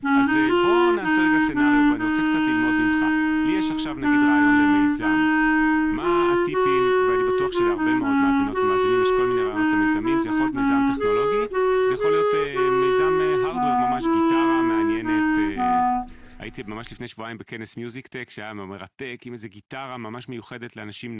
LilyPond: \new Staff \with { instrumentName = "clarinet" } { \time 4/4 \tempo 4 = 120 cis'8 dis'8 f'4 dis'4 d'4 | dis'1 | d'2 dis'2 | f'4 fis'2 f'8 dis'8 |
cis'4 fis'2 dis'4 | e'8 dis'8 cis'4 gis'4 fis'4 | gis'4 fis'2 b4 | e'2 dis'4 b4 | }